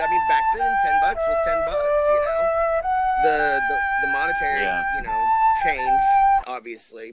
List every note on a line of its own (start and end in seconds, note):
0.00 0.56 A5
0.58 1.14 G5
1.14 1.70 E5
1.71 2.26 D5
2.26 2.81 E5
2.82 3.37 F#5
3.37 5.04 G5
5.06 5.59 A5
5.59 5.73 G5
5.77 5.86 A5
5.86 6.41 G5